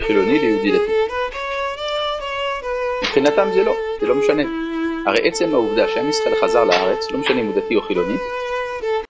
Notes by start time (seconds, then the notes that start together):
0.01 A4
0.66 G#4
0.87 A4
1.08 B4
1.32 C#5
1.76 D5
2.20 C#5
2.61 B4
3.11 A4
3.98 G#4
4.42 E4
5.29 A4
7.94 B4
8.81 A4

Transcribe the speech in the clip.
חילוני ליהודי דתי. מבחינתם זה לא, זה לא משנה. הרי עצם העובדה שעם ישראל חזר לארץ, לא משנה אם הוא דתי או חילוני,